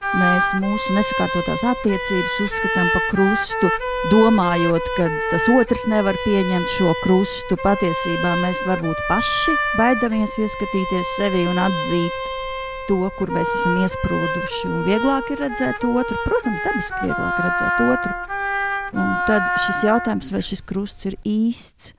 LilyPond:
\new Staff \with { instrumentName = "oboe" } { \time 4/4 \tempo 4 = 95 g'4 c''2 b'4 | a'4 g'8 a'8 b'4 c''8 b'8 | a'4 b'2. | c''2 d''2 |
c''1~ | c''4 ais'4 c''4 ais'4~ | ais'8 gis'8 ais'4 gis'8. fis'16 f'4~ | f'4 g'4 f'2 | }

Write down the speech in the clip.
mēs mūsu nesakārtotās attiecības uzskatām par krustu, domājot, ka tas otrs nevar pieņemt šo krustu. Patiesībā mēs varbūt paši baidamies ieskatīties sevi un atzīt to, kur mēs esam iesprūduši. Un vieglāk ir redzēt otru, protams, dabiski vieglāk redzēt otru. Un tad šis jautājums, vai šis krusts ir īsts,